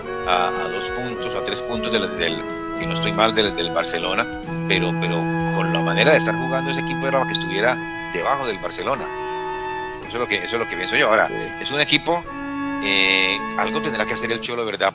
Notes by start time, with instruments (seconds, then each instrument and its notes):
0.00 double bass A#3, clarinet F#4, trumpet C#5, violin F#5
1.13 double bass B3, trumpet B4, violin D#5
1.69 double bass A3
2.24 double bass G#3, clarinet E4, violin E5
2.80 double bass E3
3.37 double bass B3, violin F#5
3.96 clarinet D#4
4.45 double bass E3, clarinet E4, violin G#5
7.81 double bass E4
8.90 double bass D#4, clarinet F#4, violin A5
10.02 double bass E4, clarinet E4, violin G#5
12.24 double bass C#4, trumpet C#5, violin A5
13.37 double bass A3